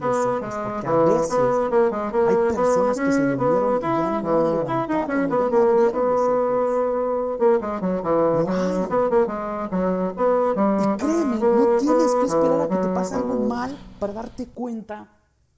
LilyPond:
\new Staff \with { instrumentName = "bassoon" } { \time 4/4 \tempo 4 = 142 b4 gis4 e4 b4 | ais8 gis8 ais4 b4 cis'4 | b4 e'4 e4 e'8 dis'8 | cis'8 b8 ais4 b2~ |
b4. ais8 gis8 fis8 e4 | fis4 b8 ais8 gis4 fis4 | b4 g4 gis4 ais4 | b4 e4 fis4 b,4 | }